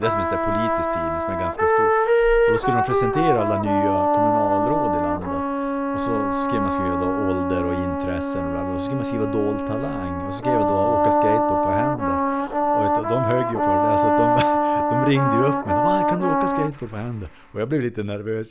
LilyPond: \new Staff \with { instrumentName = "trombone" } { \time 4/4 \tempo 4 = 115 e'2. a'4 | ais'4 fis'8 g'8 fis'8 e'8 d'4~ | d'2 cis'2~ | cis'1~ |
cis'1 | d'2. cis'4 | d'4 e'4 d'2~ | d'4 cis'4 d'4 cis'4 | }